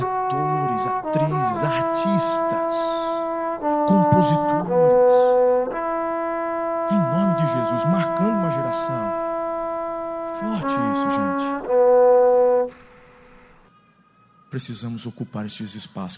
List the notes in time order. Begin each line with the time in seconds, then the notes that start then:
0.00 F#4
1.03 D#4
1.29 F#4
1.54 E4
3.61 D4
4.67 B3
5.71 E4
10.60 C#4
11.64 B3